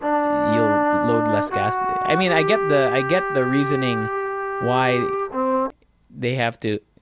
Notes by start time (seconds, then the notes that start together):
0.01 D4
1.51 F#4
2.26 G4
5.32 C4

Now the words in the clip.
you'll load less gas. I mean, I get the I get the reasoning why they have to